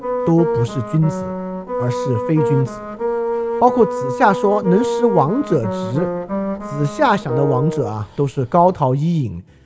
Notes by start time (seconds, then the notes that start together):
0.00 B3
0.37 A#3
0.66 G#3
1.00 F#3
1.66 B3
2.34 A#3
2.64 G#3
2.98 A#3
3.64 B3
4.63 A#3
5.25 G#3
5.62 F#3
5.93 F3
6.28 G3
6.58 G#3
7.26 D#3